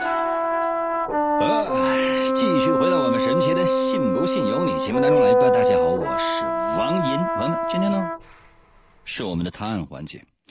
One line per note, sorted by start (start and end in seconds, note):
0.00 1.09 E4
1.11 1.65 D4
1.67 4.91 C4
4.91 6.00 B3
6.01 8.20 E4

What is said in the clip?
呃，继续回到我们神奇的“信不信由你”节目当中来吧。大家好，我是王银文文，今天呢？是我们的探案环节。